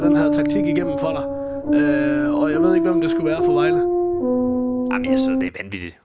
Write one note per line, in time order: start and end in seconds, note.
0.00 0.80 D4
0.80 1.64 C#4
1.66 2.50 D4
2.52 3.36 E4
3.38 4.20 F4
4.20 5.04 B3
5.05 5.47 C4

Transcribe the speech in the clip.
den her taktik igennem for dig. Øh, og jeg ved ikke, hvem det skulle være for Vejle. Jamen, jeg synes, det er vanvittigt.